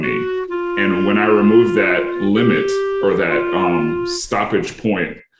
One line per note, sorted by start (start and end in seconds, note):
0.00 0.46 F#4
0.47 2.32 F4
2.32 3.25 G4
3.28 4.20 F4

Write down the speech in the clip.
me. And when I remove that limit or that um, stoppage point